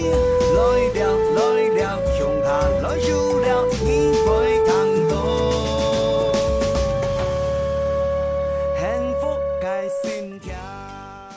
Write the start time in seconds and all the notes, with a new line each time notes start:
0.00 B4
0.93 A4
1.91 C#5
2.85 B4
3.78 A4
5.18 B4
5.61 C#5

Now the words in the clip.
来了来了，乡下来有了，你会感动，幸福在心跳。